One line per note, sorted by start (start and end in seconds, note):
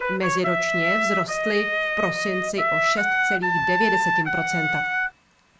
0.00 0.21 B4
0.21 0.43 C#5
0.43 1.27 E5
1.27 2.55 D#5
2.56 2.97 E5
2.97 3.39 F#5
3.41 4.25 A5
4.25 5.10 F#5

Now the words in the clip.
Meziročně vzrostly v prosinci o 6,9%